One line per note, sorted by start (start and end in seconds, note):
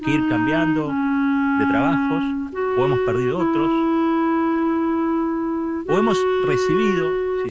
0.00 0.83 D#4
0.83 2.50 C#4
2.52 3.35 F#4
3.35 5.85 E4
5.85 7.49 F#4